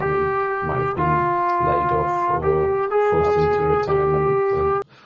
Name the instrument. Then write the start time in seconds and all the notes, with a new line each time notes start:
trombone
0.00 G4
0.97 F4
2.41 G4
2.90 G#4
3.87 G4